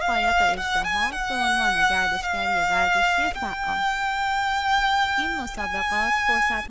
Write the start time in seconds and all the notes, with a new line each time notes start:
0.00 F5
0.56 F#5
0.84 G#5
1.11 F#5
2.22 F5
3.34 G5
5.57 G#5